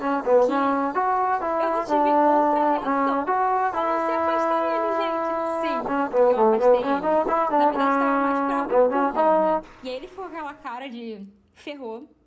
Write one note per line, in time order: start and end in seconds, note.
0.00 0.23 C#4
0.25 0.48 B3
0.48 0.94 C#4
0.94 1.41 F#4
1.41 1.87 E4
1.87 2.81 D4
2.84 3.26 C#4
3.26 3.73 F#4
3.73 5.84 E4
5.87 6.10 C#4
6.12 6.35 B3
6.35 6.58 A3
6.58 6.81 B3
6.82 7.02 C#4
7.02 7.25 D#4
7.27 7.50 E4
7.50 7.73 D4
7.75 8.68 C#4
8.70 8.90 B3
8.90 9.13 C#4
9.16 9.62 D#4